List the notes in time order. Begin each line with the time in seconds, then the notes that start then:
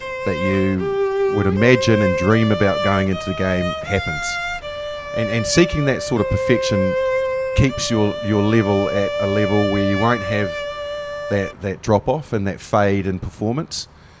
0.00 C5
0.78 G4
1.55 C5
2.30 D5
3.11 D#5
3.84 F5
4.61 D5
6.15 C5
7.68 D5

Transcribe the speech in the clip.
that you would imagine and dream about going into the game happens and and seeking that sort of perfection keeps your your level at a level where you won't have that that drop off and that fade in performance.